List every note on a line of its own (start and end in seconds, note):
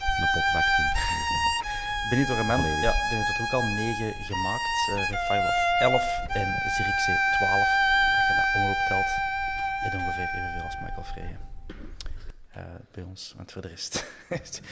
0.00 0.94 G5
0.94 1.61 A#5
1.63 4.30 G#5
4.31 4.97 A#5
4.97 5.12 G#5
5.12 6.28 F5
6.28 11.28 G5